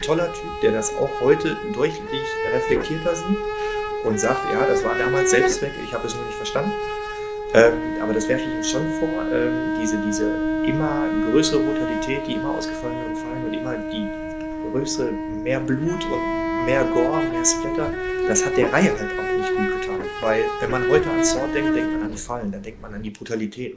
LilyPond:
\new Staff \with { instrumentName = "cello" } { \time 4/4 \tempo 4 = 87 gis'2. a'4 | gis'2 g'4 fis'4 | gis'2. dis'4~ | dis'1~ |
dis'1~ | dis'2. e'4~ | e'2 fis'4 gis'8 fis'8~ | fis'4 gis'4 fis'8 e'8 dis'4 | }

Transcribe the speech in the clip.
Toller Typ, der das auch heute deutlich reflektierter sieht und sagt, ja, das war damals Selbstzweck, ich habe es nur nicht verstanden. Ähm, aber das werfe ich ihm schon vor, ähm, diese, diese immer größere Brutalität, die immer ausgefalleneren Fallen und immer die größere, mehr Blut und mehr Gore, mehr Splatter, das hat der Reihe halt auch nicht gut getan. Weil wenn man heute an Saw denkt, denkt man an die Fallen, dann denkt man an die Brutalität.